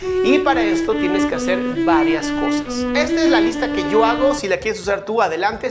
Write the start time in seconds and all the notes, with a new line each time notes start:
0.02 F#4
0.45 E4
0.91 D4
1.31 B3
1.75 E4
2.20 D4
2.65 B3
3.08 E4
3.52 D4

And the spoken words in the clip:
Y para esto tienes que hacer varias cosas. Esta es la lista que yo hago. Si la quieres usar tú, adelante.